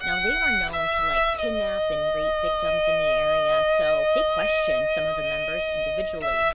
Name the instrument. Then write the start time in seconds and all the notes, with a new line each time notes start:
violin
0.00 F#5
0.72 E5
1.37 D#5
6.21 E5